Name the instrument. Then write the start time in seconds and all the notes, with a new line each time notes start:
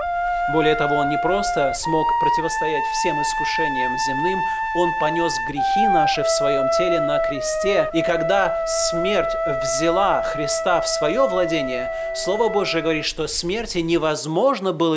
flute
0.00 F5
1.82 A#5
2.41 A5
5.55 G5
6.14 E5
7.33 D#5
7.90 E5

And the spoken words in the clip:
Более того, он не просто смог противостоять всем искушениям земным, он понес грехи наши в своем теле на кресте. И когда смерть взяла Христа в свое владение, Слово Божие говорит, что смерти невозможно было